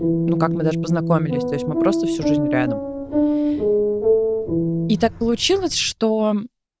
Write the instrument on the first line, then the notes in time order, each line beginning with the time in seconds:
tuba
0.00 E3
1.30 B3
1.73 E4
2.22 D4
2.65 C#4
3.11 D4
3.58 G#3
4.02 A3
4.47 E3